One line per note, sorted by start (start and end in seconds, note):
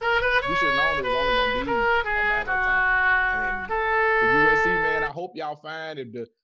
0.01 0.21 A#4
0.21 0.41 B4
0.41 1.03 C#5
1.03 1.64 B4
1.66 2.04 A#4
2.04 2.45 G#4
2.46 3.69 F#4
3.69 5.10 A4